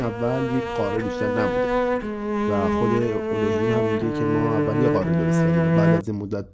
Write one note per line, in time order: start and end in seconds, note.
0.00 1.00 A#3
1.00 2.00 B3
2.01 3.01 G#3
3.01 4.01 A3
4.01 5.01 D3
5.03 6.01 E3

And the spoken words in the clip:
اول یک قاره بیشتر نبوده و خود الوهیم هم میگه که ما اول یه قاره درست کردیم و بعد از این مدت